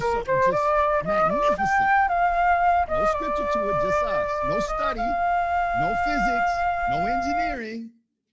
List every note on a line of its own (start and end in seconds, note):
0.00 0.24 A#4
0.27 0.51 C5
0.51 1.03 D5
1.04 1.29 D#5
1.29 1.55 D5
1.57 2.08 G5
2.08 2.86 F5
2.87 3.13 D#5
3.13 4.67 D5
4.67 4.93 D#5
4.96 7.57 F5